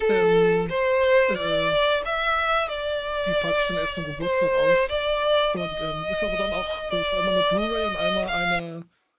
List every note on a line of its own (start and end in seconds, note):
0.00 0.66 A4
0.69 1.35 C5
1.35 2.02 D5
2.05 2.68 E5
2.68 4.20 D5
4.21 4.88 C5
4.88 5.56 D5
5.56 6.90 D#5
6.90 7.58 D5
7.58 8.25 D#5
8.27 8.60 F5